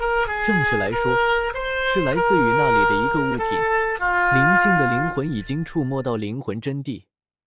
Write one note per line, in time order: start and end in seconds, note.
0.00 0.27 A#4
0.27 0.89 G#4
0.91 1.53 A#4
1.54 2.15 C5
2.15 3.38 A#4
3.38 3.99 A4
3.99 5.22 F4